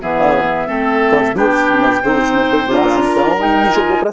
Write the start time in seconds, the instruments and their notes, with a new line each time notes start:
0.00 bassoon E3, clarinet B3, oboe G#4, flute E5
0.66 bassoon A3, clarinet C4, oboe A4
1.33 bassoon B3, clarinet D4, oboe G4, flute G5
2.02 bassoon C4, clarinet D#4, oboe C5
2.67 bassoon D4, clarinet F4
2.74 flute A#5
3.04 oboe A#4
3.37 clarinet D#4, bassoon D#4, flute G5
3.71 clarinet F4, flute G#5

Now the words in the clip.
uh, com as duas, nas duas, nos dois, dois braços, braços, então, e me jogou para